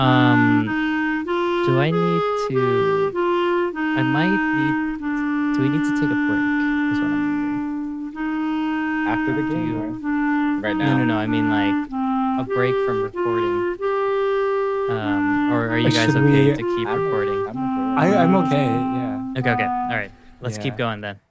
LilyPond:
\new Staff \with { instrumentName = "clarinet" } { \time 4/4 \tempo 4 = 96 d'4 dis'4 f'4 gis'4 | g'4 f'4 dis'2 | d'1~ | d'4 dis'2. |
d'4 dis'4 d'4 c'4 | g'4 f'4 g'2 | d'4 dis'4. f'8 g'4 | c'2. b4 | }